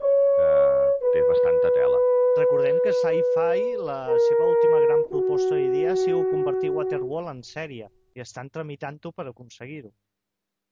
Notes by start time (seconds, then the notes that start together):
0.00 C#5
1.01 B4
4.06 A#4
5.10 F#4